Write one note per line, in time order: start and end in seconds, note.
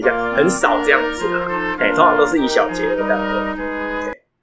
0.00 0.59 A#2
0.00 0.30 A#3
0.00 0.59 F4
0.00 1.19 D5
0.30 0.60 C4
0.59 1.19 A#3
0.59 0.87 D4
0.59 1.48 A#4
0.87 1.16 D#4
1.16 1.78 F3
1.16 1.46 F4
1.16 1.78 C5
1.48 1.76 D#4
1.48 1.77 A4
1.76 2.37 A#2
1.76 2.36 D4
1.76 2.35 F4
1.76 2.96 A#4
2.35 2.67 D#3
2.35 2.65 G4
2.42 4.13 D#4
2.67 2.97 F3
2.67 2.96 G#4
2.96 3.56 G3
2.96 3.55 A#4
2.96 3.55 D#5
3.56 4.13 G#3
3.56 4.13 G#4
3.56 4.13 B4